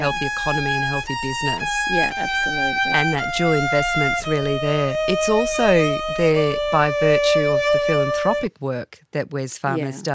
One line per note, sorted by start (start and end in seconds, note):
0.00 1.05 G#5
1.06 1.58 A#5
1.59 2.11 G#5
2.11 3.16 G5
3.17 4.22 F5
4.23 6.33 D#5
6.34 8.44 D5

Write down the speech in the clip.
healthy economy and healthy business. Yeah, absolutely. And that dual investment's really there. It's also there by virtue of the philanthropic work that Wesfarmers yeah.